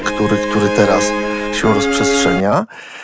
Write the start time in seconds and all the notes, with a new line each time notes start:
0.00 G#3 D#4 C5 G#5
1.60 C#4 G#4 F5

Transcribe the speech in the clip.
który, który teraz się rozprzestrzenia,